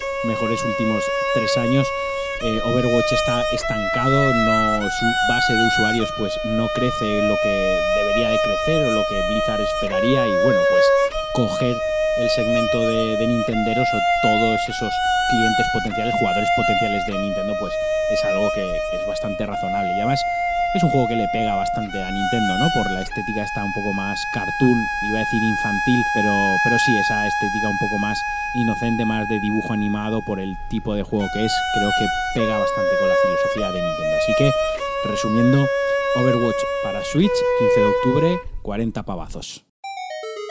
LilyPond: \new Staff \with { instrumentName = "violin" } { \time 4/4 \tempo 4 = 50 cis''2 dis''4 e''4 | fis''4 dis''2.~ | dis''16 cis''4 dis''2 f''8.~ | f''16 fis''4 f''4 dis''4.~ dis''16~ |
dis''16 f''2 fis''4 gis''8.~ | gis''1~ | gis''2 fis''4 cis''4 | dis''4 cis''2 b'4 | }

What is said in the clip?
mejores últimos tres años. Eh, Overwatch está estancado, no, su base de usuarios pues no crece lo que debería de crecer o lo que Blizzard esperaría y bueno, pues coger el segmento de, de Nintenderos o todos esos clientes potenciales, jugadores potenciales de Nintendo, pues es algo que, es bastante razonable. Y además es un juego que le pega bastante a Nintendo, ¿no? Por la estética está un poco más cartoon, iba a decir infantil, pero, pero sí, esa estética un poco más inocente, más de dibujo animado por el tipo de juego que es, creo que pega bastante con la filosofía de Nintendo. Así que, resumiendo, Overwatch para Switch, 15 de octubre, 40 pavazos.